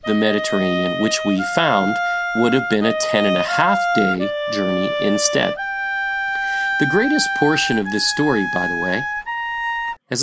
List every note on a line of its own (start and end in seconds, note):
0.03 1.38 D#5
1.38 2.77 F5
2.80 3.47 D#5
3.47 4.16 F5
4.19 5.56 D5
5.56 7.83 G5
7.83 9.23 G#5
9.25 9.95 A#5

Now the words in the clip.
the Mediterranean, which we found would have been a 10 and a half day journey instead. The greatest portion of this story, by the way, as